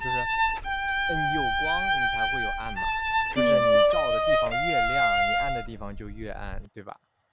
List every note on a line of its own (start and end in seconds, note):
0.00 0.58 A5
0.63 2.75 G5
2.75 3.33 A5
3.36 3.92 D5
3.92 4.49 D#5
4.50 5.66 F5